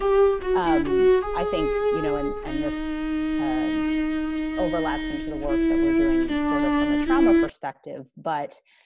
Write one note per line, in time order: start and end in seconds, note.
0.00 0.39 G4
0.41 0.61 F#4
0.65 0.85 E4
0.86 1.22 F#4
1.22 2.43 G#4
2.47 5.48 D#4
5.48 6.28 E4
6.28 7.06 D4
7.06 7.47 E4